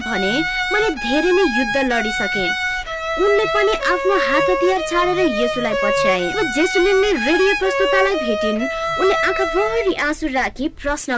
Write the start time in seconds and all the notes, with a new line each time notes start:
0.00 F#5
0.96 G#5
1.89 F#5
2.86 E5
3.80 C#5
4.76 D#5
5.71 C#5
6.18 F#5
7.15 G#5
7.62 C#5
8.11 D#5
8.58 E5